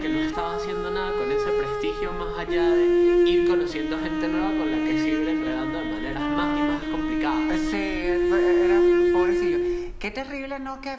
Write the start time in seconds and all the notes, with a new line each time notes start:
0.00 D#4
0.32 G#4
2.48 F4
3.70 D#4
6.17 D4
6.81 D#4
8.03 F4